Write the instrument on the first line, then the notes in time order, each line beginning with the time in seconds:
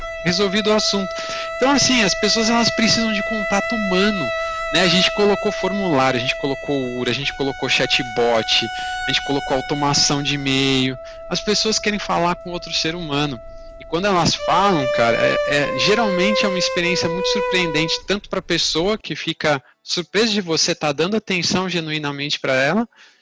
violin
0.00 E5
7.22 F#5
10.80 E5
14.38 D5
15.60 C5
16.81 B4